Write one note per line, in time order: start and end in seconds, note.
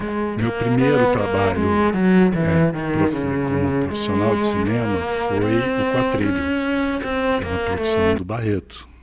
0.00 0.39 G#3
0.41 0.79 A#3
0.79 1.18 B3
1.18 1.55 A#3
1.55 1.93 G#3
1.93 2.32 F#3
2.34 2.73 E3
2.73 3.12 D#3
3.12 3.89 C#3
3.89 4.66 G#3
4.66 5.42 A#3
5.42 6.19 C4
6.23 7.01 C#4
7.03 7.42 C4
7.42 7.77 A#3
7.77 8.16 A3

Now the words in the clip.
meu primeiro trabalho é, prof, como profissional de cinema foi o Quatrilho, que é uma produção do Barreto,